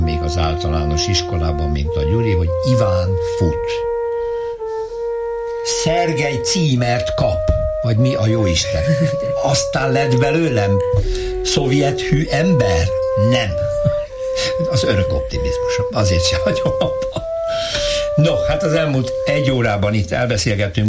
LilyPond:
\new Staff \with { instrumentName = "horn" } { \time 4/4 \tempo 4 = 98 f'2. ais'4 | c''4 ais'2~ ais'8 a'8 | ais'2. dis''4~ | dis''4 cis''8 c''8 cis''2 |
ais'4 b'4 fis'2 | b'4 c''4 d''4 c''4~ | c''4 b'4 c''2 | e''4 d''2 c''4 | }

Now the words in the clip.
még az általános iskolában, mint a Gyuri, hogy Iván fut. Szergej címert kap, vagy mi a jó Isten. Aztán lett belőlem szovjet hű ember? Nem. Az örök optimizmusom. Azért se hagyom abba. No, hát az elmúlt egy órában itt elbeszélgettünk